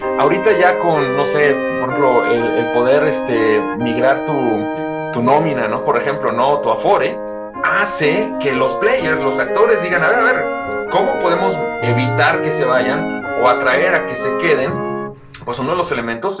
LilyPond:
<<
  \new Staff \with { instrumentName = "trumpet" } { \time 4/4 \tempo 4 = 127 c''2 d''4 dis''4 | f''4 g''4 gis''2 | g''2. gis''4~ | gis''1~ |
gis''2. fis''8 f''8 | dis''4 f''2 fis''4 | f''2 dis''4 fis''4 | f''4 dis''2 cis''4 | }
  \new Staff \with { instrumentName = "horn" } { \time 4/4 g'4 c''4 b'4 c''4 | ais'2 c''4 ais'4~ | ais'2. c''4~ | c''1 |
cis''4 dis''4 cis''4 gis'4 | c''4 cis''4. c''8 ais'4~ | ais'4. gis'8 fis'4 dis'4 | gis'4 ais'4 gis'8 fis'8 f'4 | }
  \new Staff \with { instrumentName = "trombone" } { \time 4/4 dis'2 g'2 | f'4 dis'2 f'4 | dis'1~ | dis'1 |
f'4 dis'4 f'4 dis'4 | gis'2 cis'4 dis'4~ | dis'4 d'4 ais4 gis4 | cis'2 c'4 gis4 | }
  \new Staff \with { instrumentName = "tuba" } { \time 4/4 c'4 gis4 g4 c'4 | d'4 dis'4 c'4 d'4 | dis'2 dis4 gis4~ | gis1 |
cis'4 c'4 ais4 c'4 | gis4 cis'8 c'8 ais8 gis8 fis8 gis8 | ais4 ais,4 dis4 c'4 | cis'4 fis4 gis4 cis4 | }
>>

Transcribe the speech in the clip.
Ahorita ya con, no sé, por ejemplo, el, poder este, migrar tu, tu nómina, ¿no? Por ejemplo, ¿no? Tu Afore, hace que los players, los actores digan, a ver, a ver, ¿cómo podemos evitar que se vayan o atraer a que se queden? Pues uno de los elementos,